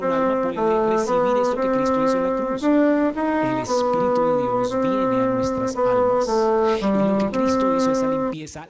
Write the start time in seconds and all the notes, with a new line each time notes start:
0.00 C4
0.56 A3
1.06 B3
1.55 C4
2.60 D4
3.15 D#4
3.66 B3
4.69 C4
5.75 B3
6.26 A3
6.80 G3
7.31 C4